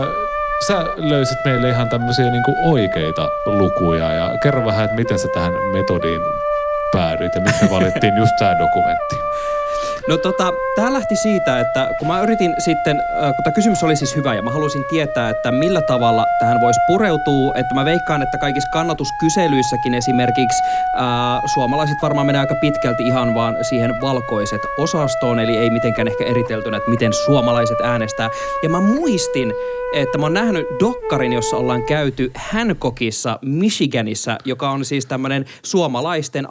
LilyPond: \new Staff \with { instrumentName = "flute" } { \time 4/4 \tempo 4 = 60 d''4 e''4 fis''8. e''16 d''4 | e''4 c''4 d''4 e''4 | f''4 d''4 c''4 e''4 | f''2 cis''4 dis''4 |
f''4 fis''2 gis''4 | fis''4 gis''4 e''2 | cis''4 e''4 b'8 cis''8 d''4 | cis''4 b'2 a'4 | }